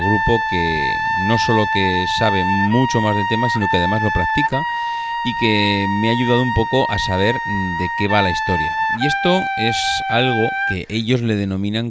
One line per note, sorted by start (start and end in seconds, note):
0.00 2.69 A5
2.70 3.59 A#5
3.60 4.49 A5
4.51 8.08 A#5
8.08 8.97 A5
9.00 10.79 G5